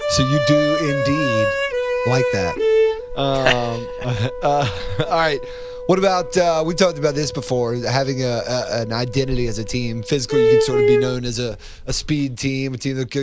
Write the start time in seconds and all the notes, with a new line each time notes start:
0.00 D5
0.85 C#5
1.71 B4
2.57 A4
2.98 B4
10.29 A4
10.71 G#4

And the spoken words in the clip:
So you do indeed like that. Um, uh, all right. What about uh, we talked about this before? Having a, a, an identity as a team, physical. You can sort of be known as a, a speed team, a team that kill